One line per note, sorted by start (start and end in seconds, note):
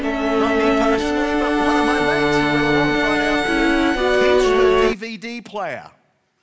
0.00 1.00 A3
0.00 0.98 C#4
0.00 3.96 A4
0.00 0.99 E5
0.98 3.43 D4
0.98 1.99 D4
0.98 4.92 F#5
2.00 2.94 D3
2.94 3.44 D4
3.47 3.94 C#4
3.47 3.96 E4
3.94 4.43 B3
3.94 4.93 F#4
3.94 4.41 D5
4.41 4.93 A3
4.41 4.90 C#5